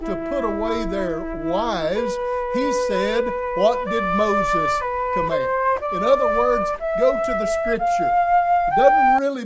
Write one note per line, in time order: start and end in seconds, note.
0.00 1.94 E4
1.94 3.86 B4
3.86 4.80 D5
4.80 5.29 B4
5.30 5.78 C5
5.80 6.77 D5
6.79 7.76 E5
7.78 8.71 F5
8.71 9.18 G5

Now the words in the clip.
to put away their wives, he said, What did Moses command? In other words, go to the scripture. It doesn't really